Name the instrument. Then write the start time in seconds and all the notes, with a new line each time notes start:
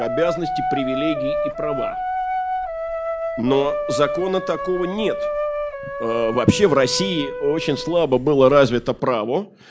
flute
0.00 E5
0.40 F#5
0.77 E5
1.14 D5
1.54 E5
1.91 F#5
2.66 E5
3.45 D5
4.18 C#5
4.96 D5
5.71 C#5
6.47 B4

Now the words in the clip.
Обязанности, привилегии и права. Но закона такого нет. Э, вообще в России очень слабо было развито право,